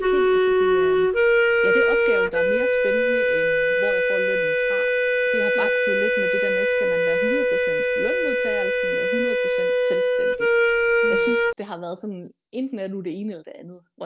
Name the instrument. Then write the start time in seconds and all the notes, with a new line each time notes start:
clarinet
0.00 F#4
1.13 A#4
2.32 B4
10.38 A#4